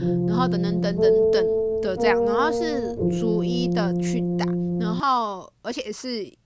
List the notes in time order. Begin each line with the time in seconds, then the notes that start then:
0.00 F3
0.96 A3
1.97 A#3
3.00 F3